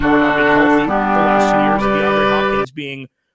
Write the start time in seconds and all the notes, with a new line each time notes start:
0.00 D3 D4 F#4 A4
0.85 G3 B3 D4 G4
1.78 G4 B4 D5